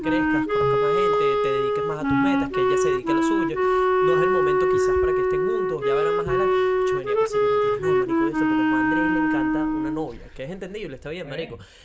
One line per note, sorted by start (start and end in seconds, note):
0.00 0.46 D#4
0.46 1.97 G#4
1.98 2.48 C#4
2.50 3.00 F#4
3.03 3.52 E4
3.52 5.78 F#4
5.78 6.25 G#4
6.25 7.01 F#4
7.04 7.14 G#4
7.14 7.27 A4
7.29 7.79 G#4
7.79 8.04 F#4
8.05 8.30 E4
8.30 10.07 D#4